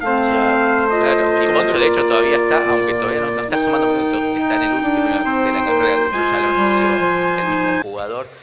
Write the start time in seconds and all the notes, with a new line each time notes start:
0.00 A3 C4 C5 F5
0.89 F4 D#5
1.76 A#3 A#4 D5
2.62 A#2
3.48 D#3 D#4 G5
4.36 D#4
4.82 D4
5.24 C4 C5
5.66 A#3
6.11 G#3 F4 G#5
6.55 G3
6.99 F3
7.42 D#4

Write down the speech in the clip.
O sea, Claro, y Poncio que- de hecho todavía está, aunque todavía no, no está sumando minutos, está en el último de la carrera, de hecho ya lo anunció el mismo jugador,